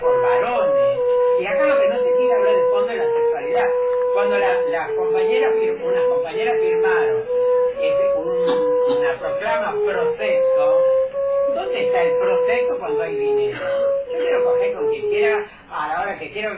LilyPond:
\new Staff \with { instrumentName = "horn" } { \time 4/4 \tempo 4 = 124 b'4 cis''4 b'4 cis''4 | b'2 ais'4 b'4~ | b'2 a'2 | b'4 a'2 b'4 |
cis''4 b'2 cis''8 dis''8 | gis'8 ais'8 c''2 cis''4 | b'2~ b'8 a'8 gis'4 | cis''4 b'4. a'8 gis'4 | }